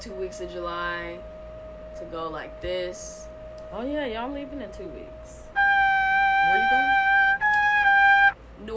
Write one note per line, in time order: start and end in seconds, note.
0.00 5.54 D#5
5.55 7.39 G5
7.40 7.84 G#5
7.84 8.30 G5